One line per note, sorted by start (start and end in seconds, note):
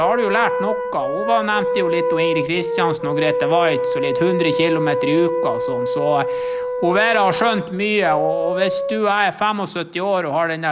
0.00 0.97 B4
0.97 1.47 C#5
1.51 2.51 B4
2.53 3.00 A#4
3.00 8.00 B4
8.02 9.01 C#5